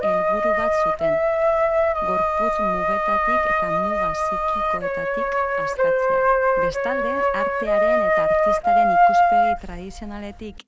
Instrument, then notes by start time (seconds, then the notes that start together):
flute
0.00 D#5
0.98 E5
1.94 D#5
4.80 C#5
5.77 C5
6.73 C#5
7.65 D#5
8.63 F5